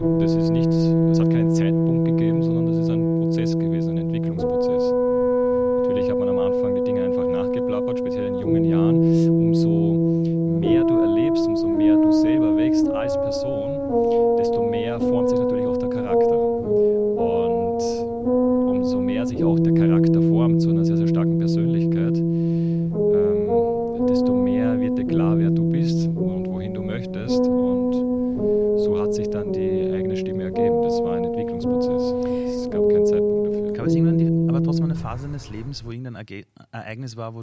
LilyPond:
\new Staff \with { instrumentName = "tuba" } { \time 4/4 \tempo 4 = 55 e1 | b2.~ b8. e16~ | e4.~ e16 e'4 dis'4 cis'16~ | cis'8. ais4 b4 ais8 gis8 ais16~ |
ais8. b4 e2~ e16~ | e4 gis8 ais8 b4 e4 | fis4 b4 gis4 fis4 | ais4 b4 gis4 e4 | }